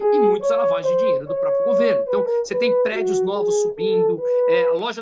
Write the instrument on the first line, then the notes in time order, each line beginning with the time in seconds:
horn
0.00 G#4
0.40 C#5
0.82 C5
1.26 C#5
2.06 B4
2.25 A#4
2.50 B4
2.92 F#4
3.31 G#4
3.76 A4
4.17 B4